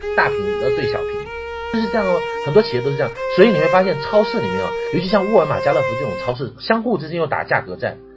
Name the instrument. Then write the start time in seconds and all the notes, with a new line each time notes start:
violin
0.01 G#4
1.25 A#4
3.15 C5
3.78 A#4
5.07 C5